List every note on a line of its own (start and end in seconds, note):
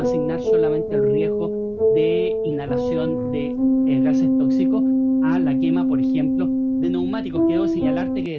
0.00 0.44 B3
0.44 0.88 A3
0.88 1.77 G#3
1.77 2.67 A3
2.67 3.57 B3
3.57 7.34 C4
7.34 7.79 E4
7.81 8.26 C4